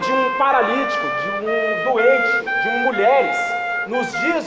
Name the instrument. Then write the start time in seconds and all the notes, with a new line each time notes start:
trumpet
0.00 C5
0.49 D5
1.45 D#5
1.96 F5
2.45 G5
2.92 F5
3.92 G5
4.12 F5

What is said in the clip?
de um paralítico, de um doente, de mulheres, nos dias